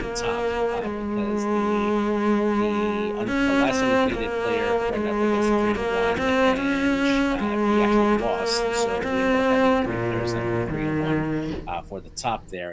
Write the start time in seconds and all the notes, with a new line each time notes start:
0.00 A#3
0.82 G#3
3.27 C#4
3.67 C4
4.12 A#3
4.93 G#3
5.75 A#3
6.18 C4
6.56 C#4
7.39 G#3
8.19 A#3
9.03 C4
9.85 A#2
10.68 D#3